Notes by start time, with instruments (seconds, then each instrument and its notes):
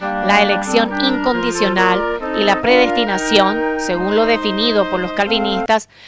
0.00 bassoon G3, clarinet A#3, oboe D4, flute G4
0.66 clarinet C4, flute A4
0.86 clarinet D4, oboe G4, flute A#4
1.11 oboe A#4
1.31 bassoon F3, clarinet F4, flute C5
1.53 oboe A4
1.74 bassoon A#3, oboe A#4, flute D5
2.19 bassoon C4, clarinet D#4, oboe A4, flute D#5
2.61 bassoon D4, clarinet F4, oboe A#4, flute F5
3.06 clarinet D#4, bassoon D#4, flute G5
3.51 bassoon D#3
3.93 bassoon G#3, oboe C5, flute D#5
5.24 bassoon A3, clarinet C4, flute F5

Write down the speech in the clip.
la elección incondicional y la predestinación, según lo definido por los calvinistas,